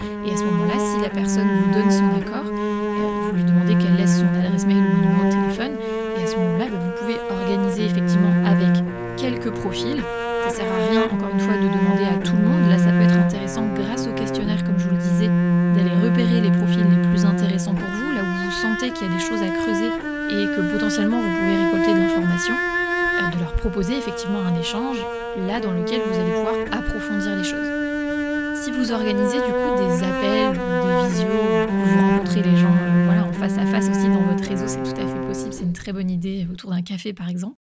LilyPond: \new Staff \with { instrumentName = "cello" } { \time 4/4 \tempo 4 = 54 gis4 g4 gis4 f4 | g4 a4 ais4 f4 | ais,4 ais8 a8 g4 f4 | c4 f2. |
f'4 e'4 d'4 e'4 | f'4 ais2 a4 | d'2 b4 c'8 b8 | a8 g8 f4 g4 c4 | }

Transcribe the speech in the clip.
Et à ce moment-là, si la personne vous donne son accord, vous lui demandez qu'elle laisse son adresse mail ou un numéro de téléphone. Et à ce moment-là, bah, vous pouvez organiser effectivement avec quelques profils. Ça sert à rien, encore une fois, de demander à tout le monde. Là, ça peut être intéressant grâce au questionnaire, comme je vous le disais, d'aller repérer les profils les plus intéressants pour vous, là où vous sentez qu'il y a des choses à creuser et que potentiellement vous pouvez récolter de l'information, euh, de leur proposer effectivement un échange là dans lequel vous allez pouvoir approfondir les choses. Si vous organisez du coup des appels ou des visios ou que vous rencontrez les gens euh, voilà en face à face aussi dans votre réseau, c'est tout à fait possible, c'est une très bonne idée autour d'un café par exemple